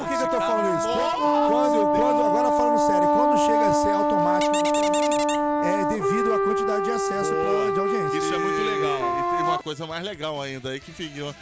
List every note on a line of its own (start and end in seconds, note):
0.00 1.17 E4
1.17 5.97 D4
6.00 9.00 G4
9.00 9.60 F4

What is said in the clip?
Por que, que eu tô falando isso? Quando, quando, quando- agora falando sério, quando chega a ser automático no Tanin, é devido à quantidade de acesso pra- de audiência. Isso é muito E- legal. E tem uma coisa mais legal ainda aí que fica.